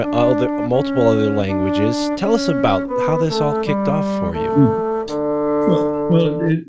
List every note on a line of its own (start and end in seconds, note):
0.00 0.70 D4
0.70 1.42 C#4
1.47 2.19 D4
2.19 2.87 C#4
2.87 3.23 B3
3.29 3.65 A3
3.65 4.32 G3
4.32 5.05 A3
5.07 6.51 D3